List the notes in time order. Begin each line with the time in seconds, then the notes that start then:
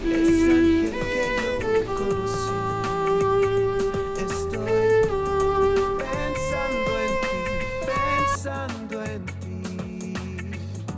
0.03 E4
0.92 B4
1.62 A4
1.87 G4
4.66 A4
5.09 G4
6.05 C5
7.90 C#5